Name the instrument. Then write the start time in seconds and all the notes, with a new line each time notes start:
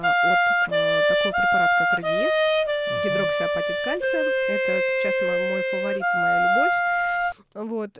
clarinet
0.02 F5
0.70 D5
1.32 F5
2.02 D#5
2.65 D5
4.00 C5
6.00 F5